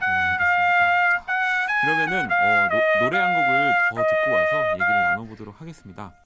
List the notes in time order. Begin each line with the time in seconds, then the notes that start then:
0.00 F#5
0.39 F5
1.27 F#5
1.67 G#5
2.07 F#5
2.29 F5
2.69 D#5
3.12 F5
3.96 D#5
4.79 F5